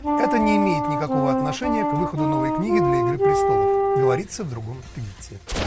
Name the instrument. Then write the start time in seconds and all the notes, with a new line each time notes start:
saxophone
0.00 D4
1.04 C4
1.58 D4
2.12 D#4
2.64 F4
3.16 G4